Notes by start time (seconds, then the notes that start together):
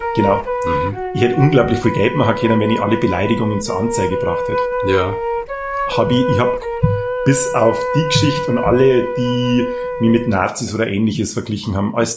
0.00 A#4
0.45 B4
0.92 F#4
1.82 B4
3.66 A#4
4.09 B4
4.98 A#4
5.48 C#5
5.90 B4
6.61 A#4
6.80 B4